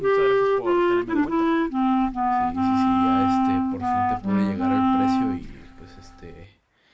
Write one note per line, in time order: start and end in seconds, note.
0.00 0.62 G4
0.62 1.03 F4
1.07 1.14 E4
1.14 1.25 D4
1.27 1.69 E4
1.69 2.11 C4
2.11 2.52 B3
2.52 3.77 C4
3.77 4.19 B3
4.20 4.56 G3
4.56 5.39 C4